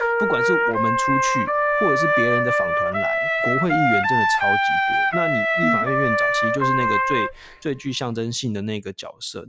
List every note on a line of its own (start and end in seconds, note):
0.00 0.73 A#4
0.74 1.46 C5
1.46 2.93 D5
2.93 3.66 E5
3.69 4.03 F5
4.03 4.40 A5
4.40 5.12 G5
5.12 5.85 E5
5.85 6.58 D5
6.60 7.33 C5